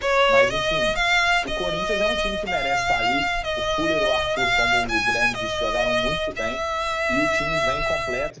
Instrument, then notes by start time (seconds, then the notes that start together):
violin
0.01 C#5
0.50 D#5
0.95 F5
1.47 D#5
2.46 F5
3.43 D#5
4.36 F5
4.88 G#5
5.34 D#5
6.36 E5